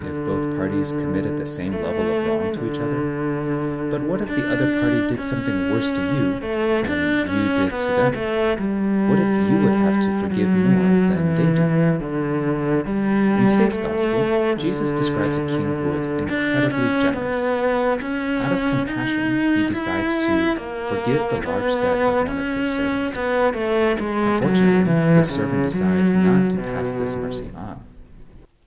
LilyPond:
\new Staff \with { instrumentName = "cello" } { \time 4/4 \tempo 4 = 70 d2 a4 d4~ | d4 d'4 cis'4. a8 | d'8 cis'8 b8 a8 g2 | fis4 e4 d4 g4 |
a4 d2 d'8 cis'8 | b4 cis'4 dis'4 e'4 | ais4 b4 cis'4 b8 a8 | gis8 fis8 e8 cis8 fis4 b,4 | }